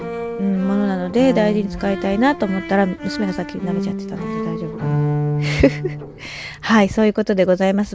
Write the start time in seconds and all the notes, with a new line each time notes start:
0.00 A#3
0.55 C4
1.17 F3
1.78 F4
2.39 E4
2.98 D4
3.58 G3
4.19 A3
4.80 D3